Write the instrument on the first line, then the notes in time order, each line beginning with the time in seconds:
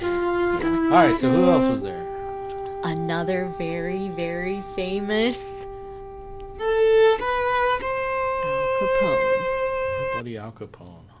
violin
0.00 F4
0.62 E4
1.20 C4
1.80 G4
6.58 A4
7.20 B4
7.81 C5